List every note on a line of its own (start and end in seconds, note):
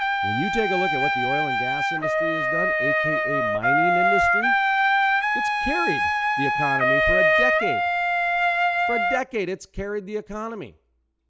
0.00 2.00 G5
2.01 3.61 D#5
3.62 4.42 F5
4.42 5.21 G5
5.21 6.80 G#5
6.80 7.59 D#5
7.59 9.19 F5